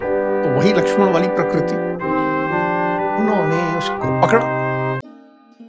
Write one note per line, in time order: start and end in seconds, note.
0.00 1.51 G3
0.00 1.99 B3
0.00 1.99 D4
0.00 1.99 G4
1.51 2.01 F3
1.99 2.48 D#3
1.99 2.50 C4
1.99 4.99 G4
1.99 2.98 C5
2.48 2.98 F3
2.48 3.24 D4
2.98 3.98 G3
2.98 3.98 B4
3.24 3.49 D#4
3.49 3.98 F4
3.98 5.01 C3
3.98 4.98 D#4
3.98 5.01 C5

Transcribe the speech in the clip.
तो वही लक्ष्मण वाली प्रकृति। उन्होंने उसको पकड़ा